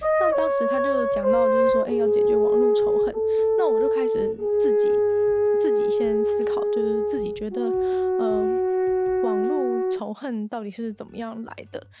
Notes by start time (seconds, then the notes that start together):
0.01 D#5
0.32 C#5
1.23 C5
1.87 G#4
3.13 A4
4.38 G#4
7.51 F#4